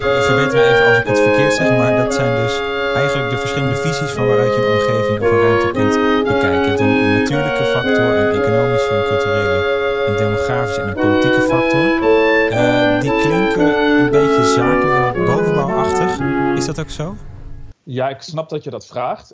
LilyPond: <<
  \new Staff \with { instrumentName = "oboe" } { \time 4/4 \tempo 4 = 115 f''4 g''4 gis''2 | f''1 | dis''2 cis''4 dis''4 | f''8 fis''8 gis''4 fis''2 |
f''1~ | f''4 fis''4 gis''4 a''4 | g''4 a''8 g''8 fis''4 e''4 | d''4 cis''8 b'8 a'4 gis'4 | }
  \new Staff \with { instrumentName = "horn" } { \time 4/4 cis''2 c''4 dis''4 | cis''1 | c''2 ais'4 gis'4~ | gis'2 cis''4 dis''4 |
cis''1~ | cis''4 b'2 cis''4 | d''4 a'2~ a'8 fis'8~ | fis'4 gis'4 fis'4 f'4 | }
  \new Staff \with { instrumentName = "clarinet" } { \time 4/4 gis'4 ais'4 dis'4 gis'4~ | gis'1~ | gis'2 f'4 dis'4 | cis'4 dis'4 ais'4 gis'4~ |
gis'1~ | gis'4 fis'4 e'2 | d'4 e'4 d'4 cis'4~ | cis'8 b8 gis4 a8 b8 cis'4 | }
  \new Staff \with { instrumentName = "tuba" } { \time 4/4 cis'8 c'8 ais4 gis4 c'4 | cis'2. cis4 | gis2 ais4 c'4 | cis'4 c'4 ais4 c'4 |
cis'1~ | cis'4 dis'4 e'4 a4 | b4 cis'4 d'4 a4 | b4 f4 fis4 cis4 | }
>>